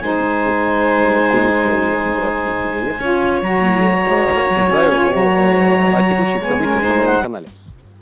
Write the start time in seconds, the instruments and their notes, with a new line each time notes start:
0.00 cello G#3, saxophone D#4, violin C5, clarinet G#5
2.99 cello C#4, saxophone F4, violin C#5
3.41 cello F#3, saxophone F#4, clarinet A#5
4.07 cello G#3
4.30 cello A#3
4.49 cello F#3
4.70 cello C#4, clarinet G#5
4.92 saxophone F4
5.11 cello F#3, saxophone F#4, clarinet A#5
6.39 cello G#3, saxophone B3, clarinet G#5
6.60 saxophone C#4, violin A#4
6.81 saxophone D#4, violin C5
7.06 clarinet F#5